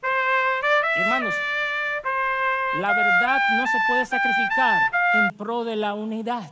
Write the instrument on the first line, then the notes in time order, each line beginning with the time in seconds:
trumpet
0.02 C5
0.62 D5
0.82 E5
1.21 D5
2.04 C5
2.87 F5
3.27 G5
3.65 A5
4.10 G5
4.50 A5
4.92 F5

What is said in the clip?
Y hermanos, la verdad no se puede sacrificar en pro de la unidad.